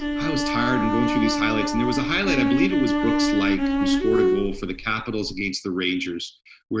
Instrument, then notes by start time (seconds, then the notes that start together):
viola
0.00 D4
2.24 C#4
2.69 D4
3.58 C#4
4.00 F#4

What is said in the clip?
I was tired and going through these highlights, and there was a highlight, I believe it was Brooks Laich, who scored a goal for the Capitals against the Rangers, where